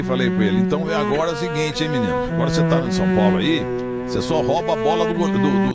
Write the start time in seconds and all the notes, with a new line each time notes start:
0.01 F#3
0.85 G#3
1.17 A#3
1.73 B3
2.28 E3
2.84 F#3
3.43 B2
4.58 A3
5.15 G3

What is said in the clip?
e falei para ele, então é agora o seguinte, hein, menino? Agora você tá no São Paulo aí, você só rouba a bola do, do, do,